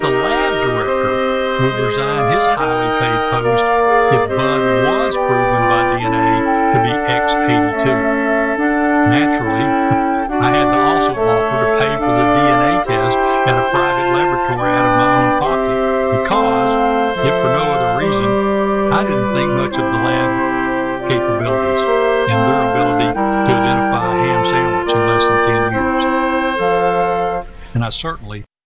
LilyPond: <<
  \new Staff \with { instrumentName = "flute" } { \time 4/4 \tempo 4 = 70 dis''2~ dis''8 f''8 g''4 | f''4 dis''4 g''4 a''8 g''8 | fis''4 e''4 fis''4 g''4 | fis''4 e''4 f''4 g''4 |
a''4 g''4 e''4 f''4 | e''8 f''8 d''2 c''4~ | c''8 d''8 e''4 f''4 g''4 | a''4 g''2 f''4 | }
  \new Staff \with { instrumentName = "oboe" } { \time 4/4 ais'4 c''4. d''8 dis''4 | d''4 c''4 d''4 a'4~ | a'1 | d''4 cis''4 d''4 c''4~ |
c''4 d''4 c''2~ | c''2 b'4 g'4~ | g'4 c''2 ais'4 | a'4 d''4 c''2 | }
  \new Staff \with { instrumentName = "clarinet" } { \time 4/4 g'2 gis'4 ais'4~ | ais'8 gis'8 g'4. f'8 e'4 | d'4 a4 d'4 e'4 | fis'8 g'8 a'2 g'4 |
f'4 d'4 g'4 c'4 | a'4 g'4. f'8 e'4~ | e'8 f'8 g'4 c'8 d'8 e'4 | f'2 e'4 a'4 | }
  \new Staff \with { instrumentName = "bassoon" } { \time 4/4 dis'4 c'4 gis4 dis'4 | ais4 c'4 b4 cis'4 | d'4 cis'4 d'4 cis'4 | d'4 a4 d'4 e'4 |
f'4 b4 c'4 a4 | f4 g2 c4~ | c4 c'8 ais8 a4 g4 | f4 ais4 c'4 f4 | }
>>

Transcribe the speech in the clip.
the lab director would resign his highly paid post if Bud was proven by DNA to be X82. Naturally, I had to also offer to pay for the DNA test at a private laboratory out of my own pocket because, if for no other reason, I didn't think much of the lab capabilities and their ability to identify a ham sandwich in less than 10 years. And I certainly